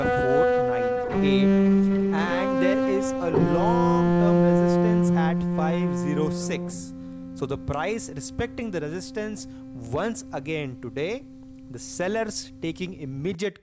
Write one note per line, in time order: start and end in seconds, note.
0.00 1.11 B3
1.13 2.23 G3
2.23 3.34 C4
3.37 6.68 F3
6.68 13.34 C4